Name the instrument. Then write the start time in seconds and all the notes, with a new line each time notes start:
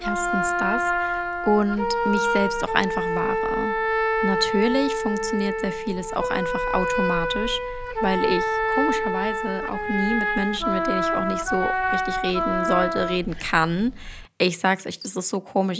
oboe
0.00 F4
1.77 A#4
2.66 A4
6.18 B4
7.95 A4
9.71 G#4
10.60 E4
11.45 F#4
12.32 E4